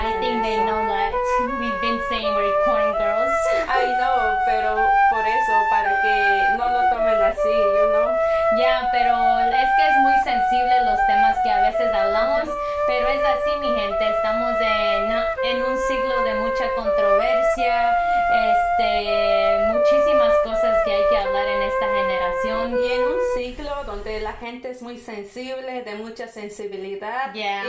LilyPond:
\new Staff \with { instrumentName = "flute" } { \time 4/4 \tempo 4 = 82 a'4. b'8 cis''4 d''4 | e''4 fis''4. g''8 a''4 | g''4 fis''8 e''8 d''4 e''4 | fis''4 g''4 fis''4 g''8 fis''8 |
e''4 d''2 e''4~ | e''4 c''2 d''8 e''8 | f''2 e''4 d''4 | e''8 d''8 c''2 b'4 | }